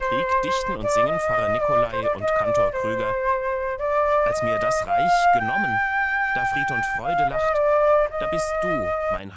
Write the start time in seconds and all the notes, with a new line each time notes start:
0.00 C5
0.82 D5
1.06 D#5
1.60 D5
1.92 C5
2.02 D5
2.20 D#5
2.44 D5
2.72 C5
3.78 D5
4.30 D#5
4.87 F5
5.39 G5
7.03 F5
7.31 D#5
7.54 D5
8.10 D#5